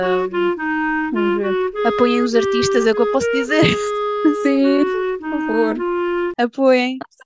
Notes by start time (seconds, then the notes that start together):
0.00 F#4
0.30 F4
0.56 D#4
1.12 F4
1.40 F#4
1.72 G#4
2.31 G4
2.90 G#4
3.17 A#4
3.47 G#4
4.60 F#4
5.18 D#4
5.75 F4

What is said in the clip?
hum, vamos ver. apoiem os artistas, é o que eu posso dizer. Sim, por favor. Apoiem.